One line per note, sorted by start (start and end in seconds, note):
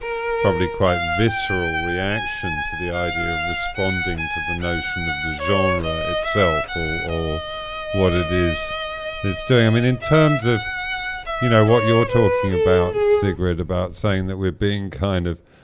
0.01 0.84 A#4
0.84 1.26 F5
1.26 2.09 G5
2.09 2.91 G#5
2.91 3.74 F5
3.74 4.16 F#5
4.17 4.59 G#5
4.61 5.38 F#5
5.38 5.80 C#5
5.83 6.23 D#5
6.23 6.65 E5
6.68 7.08 F#5
7.08 10.00 D#5
10.01 10.41 E5
10.41 11.24 F#5
11.26 11.67 E5
11.68 12.08 C#5
12.08 12.50 B4
12.51 12.92 A4
12.92 13.34 G#4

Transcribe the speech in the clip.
probably quite visceral reaction to the idea of responding to the notion of the genre itself or, or what it is it's doing. I mean, in terms of, you know, what you're talking about, Sigrid, about saying that we're being kind of